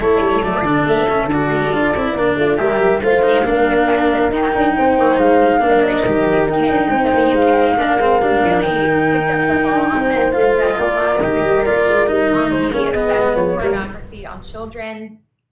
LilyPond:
<<
  \new Staff \with { instrumentName = "flute" } { \time 4/4 \tempo 4 = 139 cis''4 d''4 e''4 d''4~ | d''2 e''4 f''4~ | f''2 g''2 | f''4. dis''4. g''4~ |
g''4 f''2. | g''1 | f''8 dis''8 d''4 dis''4 d''4 | dis''4 c''8 cis''8 dis''4 cis''4 | }
  \new Staff \with { instrumentName = "horn" } { \time 4/4 a'1~ | a'4 ais'8 f'8 ais'4 c''4 | ais'2. c''4~ | c''4 ais'2. |
c''2 ais'2~ | ais'2. c''4~ | c''4 ais'2.~ | ais'4 gis'2~ gis'8 ais'8 | }
  \new Staff \with { instrumentName = "cello" } { \time 4/4 e'4 a8 d'4 cis'8 fis'4 | f'8 e'8 d'4 g'4 f'8 dis'8 | d'2 dis'2~ | dis'4 d'4 g'4 dis'4~ |
dis'2 d'8 c'8 d'4 | dis'1 | f'2 g'4 f'4 | dis'4. cis'8 b4. ais8 | }
  \new Staff \with { instrumentName = "tuba" } { \time 4/4 a8 g8 fis8 d8 a4 d4 | d'8 c'8 ais8 a8 g4 a4 | ais2 dis'8 d'8 c'8 ais8 | gis4 ais4 dis4 dis'8 d'8 |
c'8 ais8 gis4 ais8 gis8 g8 f8 | dis2 dis'8 d'8 c'8 ais8 | a4 ais4 dis8 g8 ais8 gis8 | g8 dis8 gis8 ais8 b8 gis8 f8 g8 | }
>>